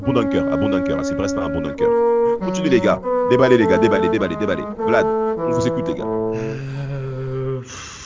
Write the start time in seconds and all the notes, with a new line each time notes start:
0.00 C#4
1.77 A#3
2.40 F#3
3.01 B3
3.59 A3
4.15 G#3
4.77 A3
5.35 E3
5.96 A2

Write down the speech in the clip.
bon dunker, un bon dunker. C'est presque un bon dunker. Continuez, les gars. Déballez, les gars. Déballez, déballez, déballez. Vlad, on vous écoute, les gars. Euh...